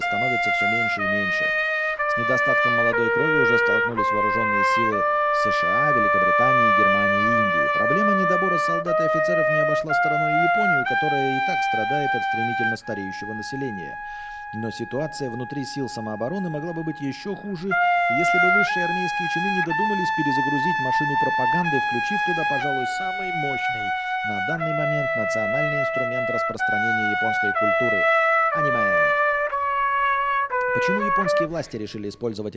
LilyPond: \new Staff \with { instrumentName = "trumpet" } { \time 4/4 \tempo 4 = 61 f''4 dis''4 d''4 ais'4 | c''4 d''2.~ | d''4 dis''4 f''4 g''4~ | g''4 gis''2.~ |
gis''2 f''4 gis''4 | a''2 gis''4 fis''4~ | fis''4 e''2 fis''4 | e''4 d''4 cis''4 b'8 cis''16 d''16 | }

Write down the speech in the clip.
становится все меньше и меньше. С недостатком молодой крови уже столкнулись вооруженные силы США, Великобритании, Германии и Индии. Проблема недобора солдат и офицеров не обошла стороной и Японию, которая и так страдает от стремительно стареющего населения– но ситуация внутри сил самообороны могла бы быть еще хуже, если бы высшие армейские чины не додумались перезагрузить машину пропаганды, включив туда, пожалуй, самый мощный на данный момент национальный инструмент распространения японской культуры– аниме. Почему японские власти решили использовать